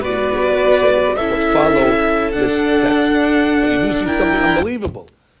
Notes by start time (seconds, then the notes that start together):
0.00 B3 F#4 B4 D5
1.16 C#4 E4 A4 E5
2.31 D4 F#5
4.04 E4 A#4 G5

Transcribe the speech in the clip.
the uh, we say the berachot. Follow this text, but you do see something unbelievable.